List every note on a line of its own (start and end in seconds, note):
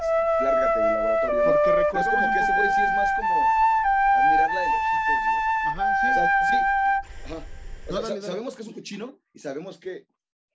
0.00 1.27 E5
1.27 1.91 D5
1.93 3.21 G5
3.21 3.83 A5
3.83 4.47 G5
4.47 5.74 A5
5.78 7.06 G5